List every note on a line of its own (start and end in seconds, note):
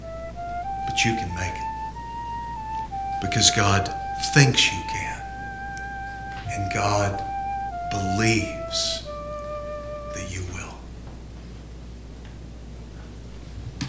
0.00 0.32 E5
0.34 0.62 F5
0.62 1.27 G5
1.28 1.92 A5
1.93 2.55 A#5
2.55 2.87 A5
2.90 3.22 G5
3.22 3.87 F5
3.87 4.51 G5
4.52 5.17 A5
5.17 6.44 G5
6.44 7.09 F5
7.12 7.71 G5
7.71 8.35 F5
8.36 9.01 E5
9.04 10.33 D5